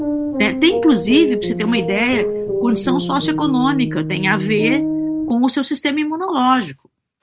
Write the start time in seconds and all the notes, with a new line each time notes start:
0.00 D4
0.32 C4
0.70 A#3
1.07 G#3
1.42 F3
1.73 A#3
2.11 G#3
2.47 G3
2.85 F3
3.18 D#3
4.59 D#4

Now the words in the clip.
Tem, tem inclusive, para você ter uma ideia, condição socioeconômica tem a ver com o seu sistema imunológico.